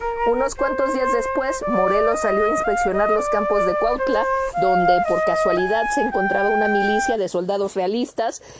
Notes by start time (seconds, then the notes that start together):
0.00 A#4
0.57 C5
1.61 D5
2.12 D#5
2.64 F5
2.91 D#5
3.17 D5
3.98 C5
4.53 F5
5.04 D#5
5.57 G#5
6.10 G5